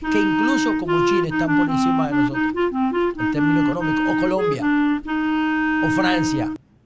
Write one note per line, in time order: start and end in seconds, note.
0.02 0.85 D#4
0.85 1.27 F4
1.28 1.46 D#4
1.46 1.67 D4
1.67 2.08 C4
2.08 2.29 D4
2.31 2.52 D#4
2.53 2.71 F4
2.71 2.91 C4
2.91 3.12 F4
3.15 3.34 D#4
3.34 3.75 D4
3.76 4.35 D#4
4.35 4.56 G#4
4.58 5.00 D4
5.05 6.56 D#4